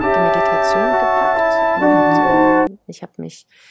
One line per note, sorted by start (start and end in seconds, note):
0.00 1.79 C#4
0.00 0.92 G4
0.00 1.81 E5
0.00 2.67 A5
0.92 1.36 F#4
1.36 1.81 E4
1.79 2.24 D4
1.79 2.67 F#4
1.79 2.24 D5
2.24 2.67 D#4
2.24 2.67 C5